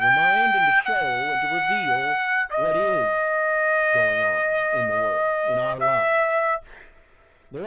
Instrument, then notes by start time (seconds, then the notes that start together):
trumpet
0.00 G5
0.84 F#5
2.50 D#5
5.79 E5